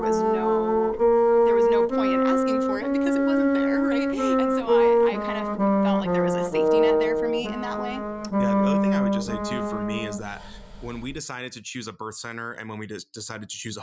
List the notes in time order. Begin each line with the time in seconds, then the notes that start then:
0.00 A3
0.98 A#3
1.88 C4
2.79 C#4
4.16 C4
4.66 A#3
5.11 G#3
5.57 G3
6.03 F3
6.50 D#3
7.42 G#3
8.30 G3
9.26 G#3